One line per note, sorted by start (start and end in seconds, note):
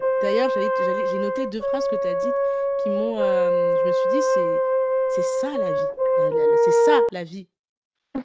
0.00 1.55 C5
1.59 3.17 C#5
3.17 5.52 C5
5.52 5.91 C#5
5.97 6.31 C5
6.31 7.09 A#4